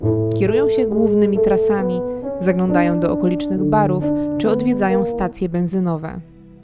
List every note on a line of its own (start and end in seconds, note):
0.01 0.45 A2
0.45 0.89 A3
0.89 1.34 G#3
1.35 1.78 A3
1.78 2.22 B3
2.22 2.66 C#4
2.68 3.56 D4
3.56 4.00 D3
4.01 4.44 D4
4.44 4.87 B3
4.87 5.32 A#3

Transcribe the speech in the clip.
Kierują się głównymi trasami, zaglądają do okolicznych barów czy odwiedzają stacje benzynowe.